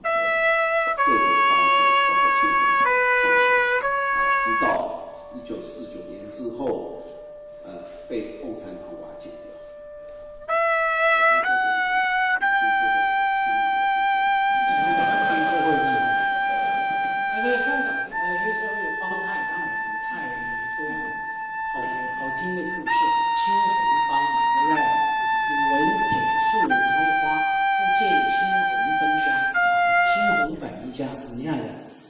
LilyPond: \new Staff \with { instrumentName = "trumpet" } { \time 4/4 \tempo 4 = 63 e''4 cis''2 b'4 | cis''4 d''2.~ | d''2. e''4 | fis''4 g''2.~ |
g''2. a''4~ | a''1 | ais''2 a''2 | g''2. f''4 | }